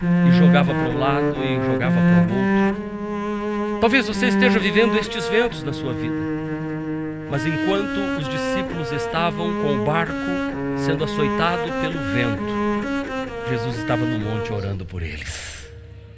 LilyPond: \new Staff \with { instrumentName = "cello" } { \time 4/4 \tempo 4 = 131 f4. dis8 d4 c4 | f4 g4 gis2~ | gis4 g4 gis4 ais4 | dis1 |
dis'4 cis'4 c'4 ais4 | gis2 cis'4 cis4 | gis4 ais8 c'8 cis'4 gis4 | cis'8 c'8 ais4 dis'4 ais4 | }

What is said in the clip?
e jogava para um lado e jogava para o outro. Talvez você esteja vivendo estes ventos na sua vida. Mas enquanto os discípulos estavam com o barco sendo açoitado pelo vento, Jesus estava no monte orando por eles.